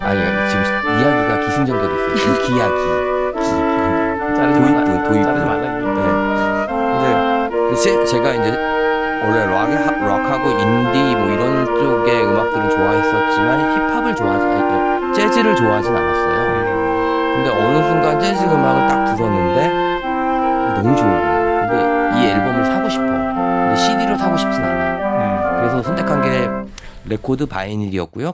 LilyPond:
<<
  \new Staff \with { instrumentName = "flute" } { \time 4/4 \tempo 4 = 72 g''4 fis''4 e''4 d''4 | e''4 fis''2 d''8 dis''8 | f''4 d''4 g''2~ | g''4 f''8 dis''8 d''4 g''4~ |
g''4 f''8 g''8 a''4 g''4~ | g''4 f''4 g''4 a''4 | g''4 f''2 e''4 | f''4 e''4 d''4 c''4 | }
  \new Staff \with { instrumentName = "oboe" } { \time 4/4 d''2 b'2 | a'2. ais'4 | c''4 ais'2. | c''2 ais'2~ |
ais'2 c''4 d''4 | c''2 ais'4 c''4~ | c''8 ais'8 a'4 g'2 | a'4 g'4. f'8 e'4 | }
  \new Staff \with { instrumentName = "clarinet" } { \time 4/4 b'4 a'4 g'4 fis'4 | e'4 d'2. | c'4 f'4 dis'2~ | dis'4 f'2 dis'4~ |
dis'4 f'2. | e'4 f'4 e'4 f'4 | e'4 f'4 d'4 c'4~ | c'2 b4 g4 | }
  \new Staff \with { instrumentName = "bassoon" } { \time 4/4 g4 d'4 e'4 b4 | cis'4 d'4 d4 g4 | a4 ais4 dis4 dis'8 d'8 | c'8 ais8 a4 ais4 dis4 |
dis'4 d'4 c'4 ais4~ | ais4 a4 g4 f4 | c'4 d'8 a8 ais8 g8 c'8 c8 | f4 g8 f8 g8 f,8 c4 | }
>>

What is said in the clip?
아니, 지금 이야기가 기승전결이 있어요. 지금 기야 기. 기. 기. 자르지 도입부, 말라. 도입부. 자르지 말라, 이게. 네. 이제 제, 제가 이제 원래 락에 락하고 인디 뭐 이런 쪽의 음악들은 좋아했었지만 힙합을 좋아하지 에, 재즈를 좋아하진 않았어요. 음. 근데 어느 순간 재즈 음악을 딱 들었는데 이게 너무 좋은 거예요. 근데 이 앨범을 사고 싶어. 근데 CD로 사고 싶진 않아. 음. 그래서 선택한 게 레코드 vinyl이었고요.